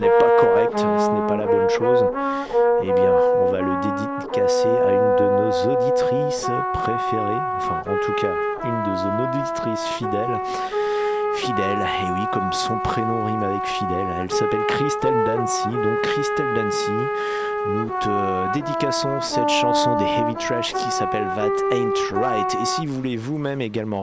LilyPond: \new Staff \with { instrumentName = "trombone" } { \time 4/4 \tempo 4 = 84 ais4 gis4 ais8 b8 cis'8 ais8 | b4 cis'4 b2~ | b4 fis'2 gis'4 | e'2 fis'4 gis'4 |
fis'1 | gis'4 a'8 fis'8 gis'2~ | gis'4 fis'4 e'4 d'4~ | d'8 e'8 fis'4 g'4 fis'4 | }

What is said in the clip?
n'est pas correct, ce n'est pas la bonne chose. Eh bien, on va le dédicacer à une de nos auditrices préférées. Enfin, en tout cas, une de nos auditrices fidèles. Fidèle, et oui, comme son prénom rime avec fidèle, elle s'appelle Christelle Dancy. Donc, Christelle Dancy, nous te dédicassons cette chanson des Heavy Trash qui s'appelle That Ain't Right. Et si vous voulez vous-même également